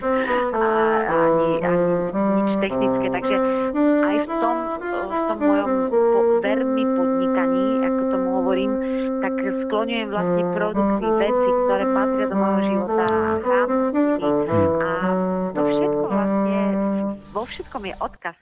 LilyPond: \new Staff \with { instrumentName = "bassoon" } { \time 4/4 \tempo 4 = 112 c'8 b8 a4 e4 f4 | g4 c4 c'4 d'4 | e'4 f'8 e'8 d'8 c'8 ais4 | c'1~ |
c'2. f4 | g8 a8 b4 c'4 g4 | a4 b8 c'8 d'8 d8 e4 | fis4 d4 g2 | }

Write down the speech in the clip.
a, ani, ani nič technické, takže aj v tom, v tom mojom po, vermi podnikaní, ako tomu hovorím, tak skloňujem vlastne produkty, veci, ktoré patria do môjho života a hrám sa s nimi mm. a to všetko vlastne, vo všetkom je odkaz